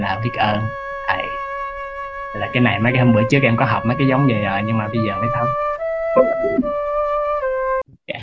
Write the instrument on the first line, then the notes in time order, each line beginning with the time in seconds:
flute
0.00 C#5
2.89 C5
3.34 C#5
4.95 D5
5.78 E5
6.61 D5
7.41 C5